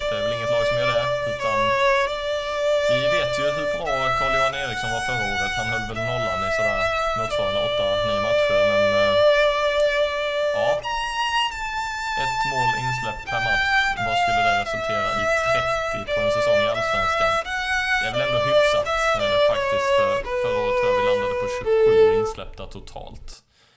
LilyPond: \new Staff \with { instrumentName = "violin" } { \time 4/4 \tempo 4 = 86 d''2 cis''4 d''4~ | d''4. e''4 fis''4.~ | fis''8 e''2 d''4.~ | d''2.~ d''8 ais''8~ |
ais''8 a''2~ a''8 g''4 | f''4 e''2 d''4 | e''4 fis''4 d''4 e''8 d''8 | cis''4 b'2 a'4 | }